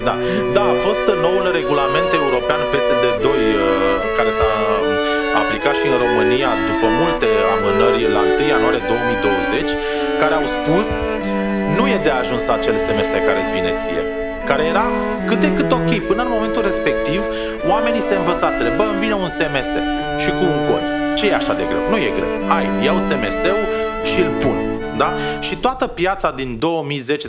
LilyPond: <<
  \new Staff \with { instrumentName = "violin" } { \time 4/4 \tempo 4 = 75 d''2 cis''4 d''4 | e''2 fis''4 gis''4 | a''4 e''4 fis''4 g''4 | fis''2 e''2~ |
e''1 | cis''2 d''8 e''4. | fis''1 | e''2. fis''4 | }
  \new Staff \with { instrumentName = "violin" } { \time 4/4 b'2 cis''4 b'4 | a'8 b'8 cis''4 d''8 cis''8 b'4 | e''8 d''8 cis''8 b'8 a'4 b'4 | a'4 b'2 a'4~ |
a'2 b'4 gis'4 | a'1~ | a'2. b'4~ | b'4 a'2. | }
  \new Staff \with { instrumentName = "viola" } { \time 4/4 fis'1 | e'4 a'2 gis'8 fis'8 | e'4 a'8 g'8 fis'8 e'8 d'4~ | d'2. cis'4~ |
cis'2 b4 e'4~ | e'2 d'4 e'4 | d'1~ | d'2 cis'4 a4 | }
  \new Staff \with { instrumentName = "cello" } { \time 4/4 b,4 b4 ais4 b4 | cis'4 a4 d'4 e'8 d'8 | cis'8 b8 a4 d'8 cis'8 b8 cis'8 | d'8 cis'8 b8 a8 g4 a4~ |
a2 gis4 fis8 e8 | a2 b4 cis'4 | d'4 d4 d'8 cis'8 b8 a8 | g4 a4 a,4 d4 | }
>>